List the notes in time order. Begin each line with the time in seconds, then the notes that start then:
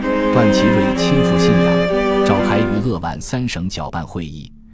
0.00 G#3 C4 D#4 C5
0.48 G3
0.94 F3 G#4 D5
1.88 G3 B3 G4
2.37 F4